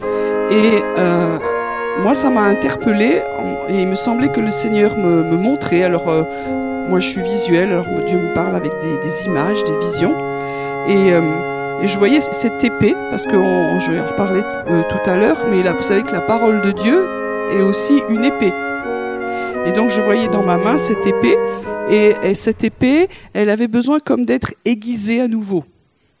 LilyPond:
<<
  \new Staff \with { instrumentName = "trumpet" } { \time 4/4 \tempo 4 = 86 gis'2 cis''4 dis''4 | f''1~ | f''2~ f''16 fis''4 f''8.~ | f''16 dis''2 f''4.~ f''16~ |
f''2~ f''8 fis''8 gis''4 | fis''4 gis''4 fis''4 f''4 | dis''2 f''4 fis''8 f''8 | dis''4 cis''2 b'4 | }
  \new Staff \with { instrumentName = "horn" } { \time 4/4 dis'2 ais'4 gis'4~ | gis'1~ | gis'2~ gis'16 ais'4 f'8.~ | f'16 ais'4 gis'2~ gis'8.~ |
gis'1 | cis''4 c''4 ais'4 gis'4~ | gis'2. fis'4~ | fis'4 gis'4 ais'4 gis'4 | }
  \new Staff \with { instrumentName = "trombone" } { \time 4/4 c'2 f'4 dis'4 | cis'1~ | cis'1~ | cis'4~ cis'16 c'4 cis'4.~ cis'16~ |
cis'2. dis'4 | cis'4 dis'4 cis'2 | c'2 cis'2 | b2 ais4 dis'4 | }
  \new Staff \with { instrumentName = "tuba" } { \time 4/4 gis2 ais4 c'4 | cis'2 cis2~ | cis16 cis'4 c'4 ais4 gis8.~ | gis16 fis4 gis4 cis4.~ cis16~ |
cis4~ cis16 cis'4.~ cis'16 c'4 | ais4 gis4 ais8 c'8 cis'4 | gis2 cis'4 ais4 | b4 f4 g4 gis4 | }
>>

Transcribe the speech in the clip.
Et euh, moi, ça m'a interpellé et il me semblait que le Seigneur me, me montrait. Alors euh, moi, je suis visuel, alors Dieu me parle avec des, images, des visions, et, et je voyais cette épée parce que on- je vais en reparler euh, tout à l'heure, mais là, vous savez que la parole de Dieu est aussi une épée. Et donc, je voyais dans ma main cette épée, et, et cette épée, elle avait besoin comme d'être aiguisée à nouveau.